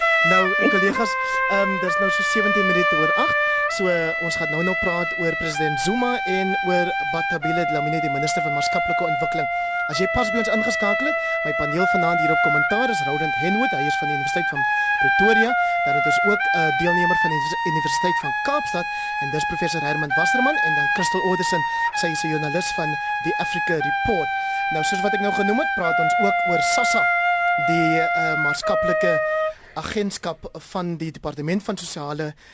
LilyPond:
\new Staff \with { instrumentName = "trumpet" } { \time 4/4 \tempo 4 = 65 e''8 d''8 c''4 d''2 | e''2 g''2 | f''2~ f''8. e''4~ e''16~ | e''8. f''4 g''2 gis''16~ |
gis''16 g''8 f''4 g''8 a''8 ais''4 gis''16~ | gis''4.~ gis''16 g''8 gis''8 ais''4 gis''16~ | gis''4.~ gis''16 g''2~ g''16 | f''2. dis''4 | }